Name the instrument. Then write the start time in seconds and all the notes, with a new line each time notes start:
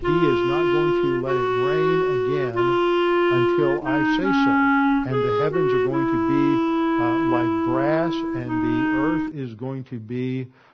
clarinet
0.02 F4
1.24 F#4
2.54 F4
3.81 D#4
4.21 C#4
5.09 G#4
5.50 F#4
5.89 E4
8.44 D#4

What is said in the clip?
He is not going to let it rain again until I say so. And the heavens are going to be uh, like brass, and the earth is going to be